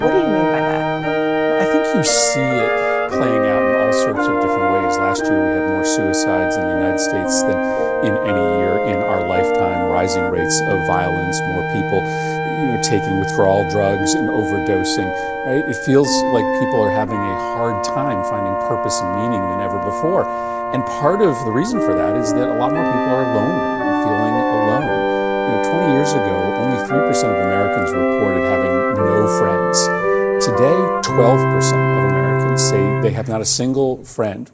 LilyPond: <<
  \new Staff \with { instrumentName = "trumpet" } { \time 4/4 \tempo 4 = 58 g''2 f''4 dis''4 | f''4 g''2. | f''2 g''2~ | g''2.~ g''8 a''8~ |
a''8 ais''2.~ ais''8~ | ais''2 a''2 | g''2 f''4 e''4 | d''2 c''2 | }
  \new Staff \with { instrumentName = "horn" } { \time 4/4 ais'4 dis''4 d''4 c''4 | ais'2. c''4~ | c''4 ais'2.~ | ais'2.~ ais'8 c''8~ |
c''8 d''2.~ d''8~ | d''4 dis''2 d''8 c''8 | b'2 d''4 c''4~ | c''4 b'4 g'2 | }
  \new Staff \with { instrumentName = "trombone" } { \time 4/4 dis'4 ais'4. gis'8 g'4 | f'4 dis'2.~ | dis'4 d'4 dis'2~ | dis'1~ |
dis'8 f'2.~ f'8~ | f'4 g'2 fis'4 | d'2 g'2 | a'4 g'8 f'8 e'2 | }
  \new Staff \with { instrumentName = "tuba" } { \time 4/4 dis4 dis'4 ais4 c'4 | d'4 dis'4. d'8 c'8 ais8 | gis4 ais4 dis2~ | dis4. dis'4 cis'4 c'8~ |
c'8 ais2.~ ais8~ | ais4 dis'8 d'8 c'4 d'4 | g2 b4 c'4 | f4 g4 c2 | }
>>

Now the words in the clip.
What do you mean by that? Well, I think you see it playing out in all sorts of different ways. Last year, we had more suicides in the United States than in any year in our lifetime. Rising rates of violence, more people, you know, taking withdrawal drugs and overdosing. Right? It feels like people are having a hard time finding purpose and meaning than ever before. And part of the reason for that is that a lot more people are lonely and feeling alone. You know, 20 years ago, only 3% of Americans reported having no friends. Today, 12% of Americans say they have not a single friend.